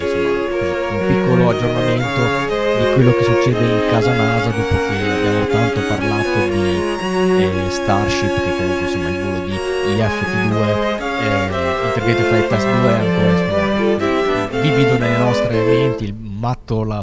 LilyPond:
<<
  \new Staff \with { instrumentName = "violin" } { \time 4/4 \tempo 4 = 120 cis''2. dis''4 | f''4 dis''4 cis''4 dis''4 | f''4 fis''2 f''8 fis''8 | gis''4 ais''2 gis''4~ |
gis''2. ais''4 | gis''4 dis''4 f''4 e''4 | f''4 e''4 d''2 | e''4 f''4 e''8 d''8 c''4 | }
  \new Staff \with { instrumentName = "violin" } { \time 4/4 gis'4 ais'2~ ais'8 c''8 | cis''4 c''4 ais'4 gis'4~ | gis'4 ais'4 gis'2 | cis''1~ |
cis''1~ | cis''4 c''4 cis''4 c''4~ | c''2. b'8 a'8 | g'4 a'4 b'4 a'4 | }
  \new Staff \with { instrumentName = "viola" } { \time 4/4 f'2 fis'2 | gis'4. fis'8 f'4 dis'4 | cis'2 dis'4 cis'8 dis'8 | f'2 fis'4 f'4~ |
f'2. fis'4 | gis'2. g'4 | f'4 g'4 a'4 g'8 f'8 | e'8 d'8 c'4 b4 e'4 | }
  \new Staff \with { instrumentName = "cello" } { \time 4/4 cis'4 ais4 fis8 f8 dis4 | cis4 gis4 ais4 c'4 | cis'4 ais4 c'4 cis'4~ | cis'8 b8 ais8 gis8 fis4 cis'4~ |
cis'2. ais4 | gis8 fis8 gis4 cis'4 c'8 ais8 | a4 g4 f4 g4 | c'8 b8 a4 gis4 a4 | }
>>